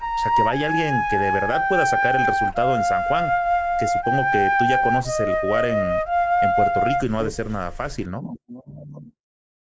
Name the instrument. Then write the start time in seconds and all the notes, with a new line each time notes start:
flute
0.00 A#5
0.50 G#5
1.51 G5
2.54 F5
4.02 G5
5.04 D#5
6.04 F5